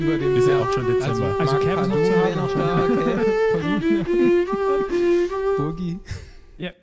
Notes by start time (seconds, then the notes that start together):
0.00 E4
0.20 F#4
0.62 G4
0.81 F#4
1.06 G4
1.90 A4
2.33 G4
3.17 A4
3.61 D4
3.80 E4
4.06 F4
4.46 G4
4.89 F4
5.29 G4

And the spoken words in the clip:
über dem. Ist ja auch schon Dezember. Also, Also ist noch Pardun wäre noch da, Kev, Pardon, ja. Burgi. ja.